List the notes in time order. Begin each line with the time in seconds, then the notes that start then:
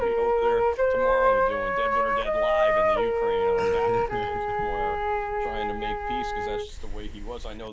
0.00 A#4
0.77 C5
1.49 C#5
2.24 D#5
2.96 A#4
4.08 G#4